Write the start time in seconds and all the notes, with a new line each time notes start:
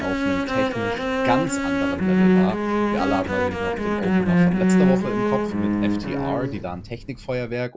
0.00 C#4
0.47 C4
0.71 A#3
0.98 C4
1.47 C#4
1.99 F#3
2.50 G#3
2.98 C#4
3.27 B3
3.52 A#3
3.77 G#3
4.04 F#3
4.26 F3
4.52 F#3
5.00 G#3
5.52 G#2
6.03 C#3